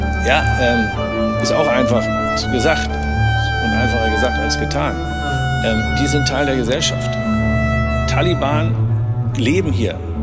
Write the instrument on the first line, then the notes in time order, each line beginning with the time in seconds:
violin
0.00 G5
0.96 D5
1.95 E5
2.42 F#5
2.89 G5
4.82 F#5
6.79 E5